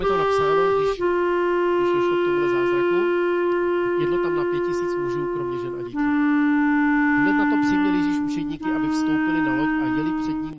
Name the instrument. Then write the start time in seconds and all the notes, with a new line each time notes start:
clarinet
0.01 G4
0.97 F4
5.92 D4
8.60 D#4